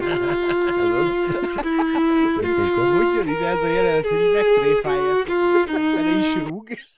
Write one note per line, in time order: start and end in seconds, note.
0.00 1.62 F4
1.63 2.43 E4
2.43 3.24 F4
3.27 4.03 A#4
4.03 4.84 G#4
4.85 5.25 F#4
5.27 5.67 F4
5.67 6.48 D#4